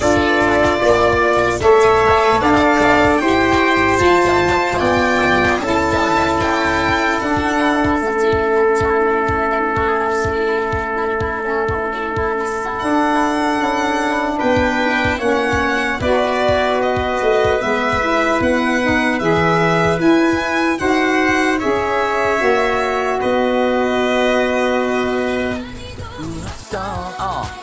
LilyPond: <<
  \new Staff \with { instrumentName = "violin" } { \time 4/4 \tempo 4 = 75 d''2 e''4 f''4 | g''4 a''4 g''4 a''4 | g''4 fis''4 e''2~ | e''1 |
fis''2 g''4 fis''4 | d''4 dis''4 e''4 fis''4 | e''4 gis''4 fis''4 e''4~ | e''4 dis''2. | }
  \new Staff \with { instrumentName = "trumpet" } { \time 4/4 a'4 d''4 cis''4 d''4 | c''2 d''4 a'4~ | a'1~ | a'1~ |
a'2 b'4 cis''4 | b'1~ | b'2 c''4 cis''4~ | cis''4 b'2. | }
  \new Staff \with { instrumentName = "saxophone" } { \time 4/4 f'2 a'2 | g'4 f'2 e'4~ | e'4 d'4 cis'2~ | cis'1 |
d'2. cis'4 | fis'2 b8 e'4 dis'8 | gis'4 e'4 fis'4 gis'4 | fis'1 | }
  \new Staff \with { instrumentName = "tuba" } { \time 4/4 d'4 ais4 a4 d'4 | e'4 f'4 b4 cis'4~ | cis'4 d'4 a2~ | a1 |
d'4 cis'4 b4 ais4 | b4. a8 gis4 b4 | e4 e'4 dis'4 cis'4 | ais4 b2. | }
>>